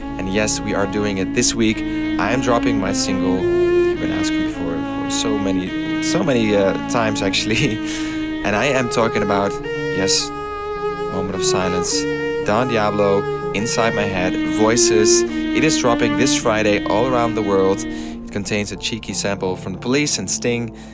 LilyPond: \new Staff \with { instrumentName = "viola" } { \time 4/4 \tempo 4 = 106 cis'2. dis'4 | cis'4 c'4 f'4 dis'4 | cis'2 dis'4 cis'4~ | cis'4 dis'2 gis'4~ |
gis'4 ais'4 gis'2 | fis'8 gis'8 ais'4 gis'2 | ais'4 dis'4 f'4 dis'4 | d'4 dis'2. | }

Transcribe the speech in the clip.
And yes, we are doing it this week. I am dropping my single that you've been asking me for for so many, so many uh, times actually. and I am talking about, yes, Moment of Silence, Don Diablo, Inside My Head, Voices. It is dropping this Friday all around the world. It contains a cheeky sample from the police and Sting.